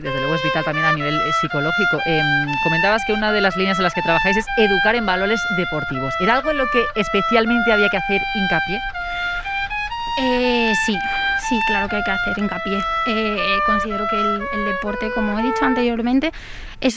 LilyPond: \new Staff \with { instrumentName = "oboe" } { \time 4/4 \tempo 4 = 121 c''4. d''8 e''4 f''4 | g''4 a''4 g''8 f''8 e''4 | a''4 g''4 f''2 | e''4 d''4 e''4 f''4 |
g''2 f''4 g''8 gis''8 | ais''4 a''4 g''4 a''4 | f''4 e''2 d''4 | e''4 cis''4 b'4 a'4 | }